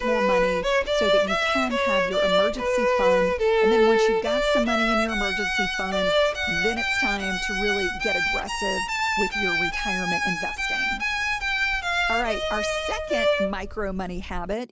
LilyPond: \new Staff \with { instrumentName = "violin" } { \time 4/4 \tempo 4 = 142 b'4. cis''8 d''4 e''4 | cis''4 d''4 b'2 | a'2 d''4 e''4 | fis''2 d''4 fis''4 |
g''4 fis''2 g''4 | ais''4 a''4 g''4 gis''4~ | gis''4 g''4 gis''4 g''4 | f''4 dis''2 d''4 | }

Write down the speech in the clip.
more money so that you can have your emergency fund. And then once you've got some money in your emergency fund, then it's time to really get aggressive with your retirement investing. All right, our second micro money habit